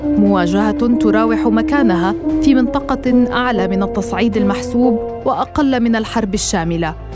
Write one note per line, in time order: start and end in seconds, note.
0.00 0.87 D4
0.91 1.75 D#4
1.75 2.19 E4
2.22 2.62 D#4
2.62 3.06 C#4
3.09 3.52 B3
3.52 4.36 A#3
4.36 4.80 B3
4.81 5.25 A#3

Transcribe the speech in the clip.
مواجهة تراوح مكانها في منطقة أعلى من التصعيد المحسوب وأقل من الحرب الشاملة.